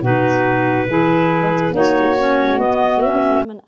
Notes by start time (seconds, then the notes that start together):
0.00 B2 D#4 F#4 B4
0.88 E3 E4 G#4
1.72 A#3 D#4 F#4 C#5
2.18 C#4
2.56 B3 D#5
3.01 C#4 E5